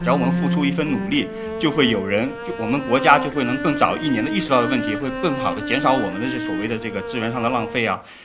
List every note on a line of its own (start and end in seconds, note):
0.00 0.81 F3
0.84 1.12 G3
1.14 2.22 A3
2.22 2.76 A#3
2.76 3.31 C4
3.33 3.89 D4
3.91 4.46 D#4
4.49 5.02 D4
5.02 5.57 C4
5.57 6.12 D4
6.12 6.67 D#4
6.70 7.79 A#3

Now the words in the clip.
只要我们付出一份努力，就会有人，就我们国家就会能更早一年的意识到的问题，会更好的减少我们的这所谓的这个资源上的浪费啊，